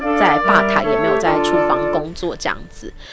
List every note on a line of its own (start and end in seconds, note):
0.00 0.43 D4
0.00 0.40 A4
0.00 0.82 D5
0.00 0.42 F5
0.40 0.84 G3
0.40 0.81 A#4
0.40 1.24 E5
0.82 1.24 A3
0.82 1.03 A4
0.82 1.23 C#5
1.03 1.21 G4
1.21 2.06 D3
1.21 2.03 F4
1.21 2.04 A4
1.21 2.06 D5